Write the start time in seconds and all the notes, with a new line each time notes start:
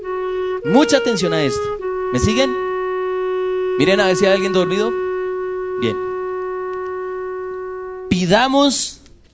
0.00 F#4
0.61 A#4
1.19 G#4
1.78 F#4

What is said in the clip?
Mucha atención a esto. ¿Me siguen? Miren a ver si hay alguien dormido. Bien. Pidamos,